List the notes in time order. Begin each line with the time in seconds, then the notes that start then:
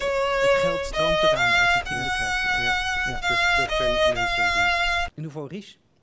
0.00 C#5
0.93 D#5
1.36 F5
1.85 F#5
3.21 F5
3.68 D#5
4.15 F5